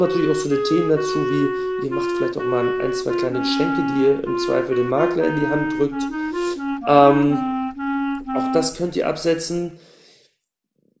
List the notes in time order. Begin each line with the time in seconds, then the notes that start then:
0.00 F#4
0.46 G#4
0.93 F#4
1.88 F4
2.36 F#4
3.06 F4
3.29 C#4
4.22 F4
4.68 F#4
4.94 F4
5.16 D#4
5.87 C#4
6.09 D#4
6.32 F4
6.55 C#4
6.80 A#3
7.01 D#4
7.26 C4
7.74 C#4
8.24 C4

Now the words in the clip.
natürlich auch so eine Themen dazu, wie ihr macht vielleicht auch mal ein, zwei kleine Geschenke, die ihr im Zweifel dem Makler in die Hand drückt. Ähm, auch das könnt ihr absetzen.